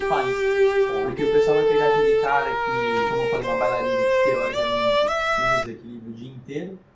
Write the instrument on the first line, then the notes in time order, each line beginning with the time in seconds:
violin
0.00 G4
1.17 A4
2.27 A#4
3.43 C5
4.53 D5
5.08 E5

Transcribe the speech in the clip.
faz. Tá. Porque o pessoal vai pegar aquele cara que, como eu falei, uma bailarina que teoricamente usa equilíbrio o dia inteiro,